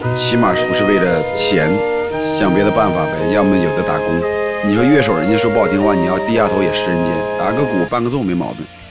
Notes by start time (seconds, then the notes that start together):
0.00 B2 D#4 F#4 B4
0.52 B3 D#5
1.05 A#3 B4 F5
1.32 G#3
1.58 A#3 D4 A#4
2.09 D#3 D#4 G5
3.15 G#3 C5 G#5
4.21 G#4 D#5
4.74 C#4 C#5 F5
5.25 A#3 A#4
5.52 G#3
5.79 G3 D#4 A#5
6.31 G#3 C5 G#5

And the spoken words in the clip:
起码不是为了钱？想别的办法呗。要么有的打工。你说乐手，人家说不好听话，你要低下头也是人间。打个鼓，伴个奏没毛病。